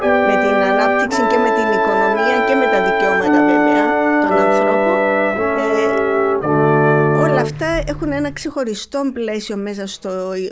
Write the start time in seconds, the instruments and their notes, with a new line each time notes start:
0.00 tuba B3, trombone G4, horn D5, trumpet G5
1.08 tuba C#4, trombone E4, horn A4, trumpet A5
2.16 trumpet G5
3.21 trombone D4, tuba D4, trumpet F#5
4.27 tuba G3, horn B4, trumpet E5
5.35 tuba A3, trombone C#4, horn A4
5.91 horn G4
6.41 tuba D3, trombone A3, horn F#4, trumpet D5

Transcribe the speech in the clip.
με την ανάπτυξη και με την οικονομία και με τα δικαιώματα βέβαια των ανθρώπων ε, όλα αυτά έχουν ένα ξεχωριστό πλαίσιο μέσα, στο,